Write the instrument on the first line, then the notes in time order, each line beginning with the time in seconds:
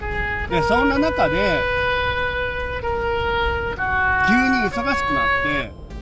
oboe
0.00 G#4
0.49 A#4
0.95 B4
2.82 A#4
3.77 F#4
4.71 C#5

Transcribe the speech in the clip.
でそんな中で急に忙しくなって